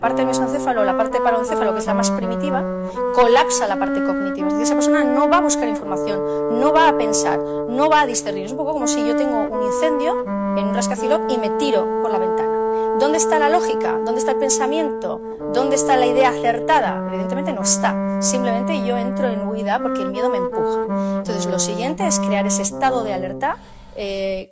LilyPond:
\new Staff \with { instrumentName = "bassoon" } { \time 4/4 \tempo 4 = 82 c4 c'8 b8 a8 g8 fis4 | b4 cis'4 d'2 | d1 | d'4 b4 g4 a4~ |
a1~ | a4 d2 fis4 | g2. c'8 b8 | a8 g8 f4 g4 c4 | }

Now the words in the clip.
parte del mesoencéfalo, la parte paroencéfalo, que es la más primitiva, colapsa la parte cognitiva. Es decir, esa persona no va a buscar información, no va a pensar, no va a discernir. Es un poco como si yo tengo un incendio en un rascacielos y me tiro por la ventana. ¿Dónde está la lógica? ¿Dónde está el pensamiento? ¿Dónde está la idea acertada? Evidentemente no está. Simplemente yo entro en huida porque el miedo me empuja. Entonces, lo siguiente es crear ese estado de alerta eh,